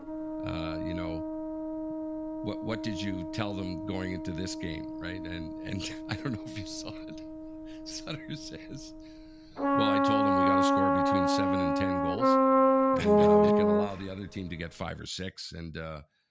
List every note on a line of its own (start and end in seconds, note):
0.00 9.57 D#4
9.57 12.18 C#4
12.18 13.02 C4
13.02 13.89 G#3